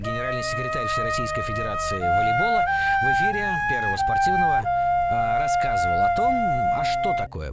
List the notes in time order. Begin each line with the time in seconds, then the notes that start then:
0.02 D#5
2.00 F5
2.66 G5
3.30 G#5
3.97 G5
4.63 F5